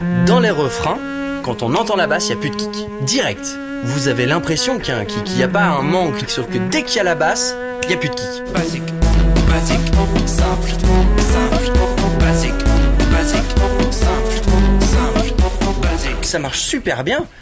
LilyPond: \new Staff \with { instrumentName = "cello" } { \time 4/4 \tempo 4 = 125 f4 ais4 cis'4 gis4~ | gis2. cis'4~ | cis'4. b8 ais8 gis8 fis8 f8 | fis8 gis8 ais8 fis8 b2~ |
b2 e2~ | e2~ e8 fis8 gis8 a8 | b4 e4 cis'4 d'4 | b4 a4 g4 a4 | }